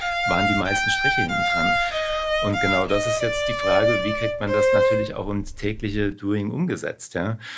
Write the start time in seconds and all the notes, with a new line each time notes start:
0.00 F5
0.64 G5
1.28 F5
1.91 D#5
2.52 F5
2.89 D#5
3.19 D5
4.47 C5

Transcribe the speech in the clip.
waren die meisten Striche hinten dran. Und genau das ist jetzt die Frage, wie kriegt man das natürlich auch ins tägliche Doing umgesetzt, ja?